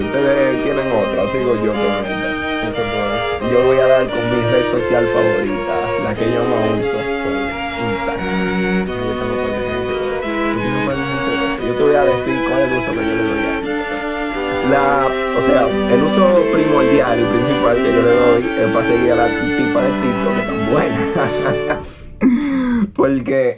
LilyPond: <<
  \new Staff \with { instrumentName = "violin" } { \time 4/4 \tempo 4 = 88 dis''2~ dis''8 f''8 g''4 | f''4 dis''4 d''4 c''4 | cis''4 dis''4 f''2 | fis''4 dis''2 e''8 gis''8 |
fis''4 dis''4 gis''4 g''4 | f''2 e''4 d''4 | c''4 d''4 e''8 f''8 g''4 | fis''4 e''2 d''4 | }
  \new Staff \with { instrumentName = "violin" } { \time 4/4 ais'4 c''4. d''8 dis''4 | d''4 c''4 ais'4 a'4 | ais'4 gis'2 ais'4~ | ais'4 fis'4 b'2 |
cis''4 b'2 a'4~ | a'4 g'2. | a'4 g'2 a'4~ | a'4 b'4 a'2 | }
  \new Staff \with { instrumentName = "viola" } { \time 4/4 g'2 gis'4 ais'4~ | ais'8 gis'8 g'4 f'2~ | f'4 dis'4 cis'2~ | cis'4 b4 fis'4 e'8 dis'8 |
cis'4 fis'4 e'2 | d'2 c'4 b4 | e'4 d'4 c'8 d'8 e'4~ | e'8 d'4 cis'16 b16 cis'4 fis'4 | }
  \new Staff \with { instrumentName = "cello" } { \time 4/4 dis'4 c'4 gis4 dis'4 | ais4 c'4 d'8 dis'8 f'4 | ais4 c'4 cis'4 ais4 | fis4 b4. ais8 gis4 |
ais4 b4 e'4 cis'4 | d'4 b4 c'4 g4 | a4 b4 c'4 cis'4 | d'4 g4 a4 d4 | }
>>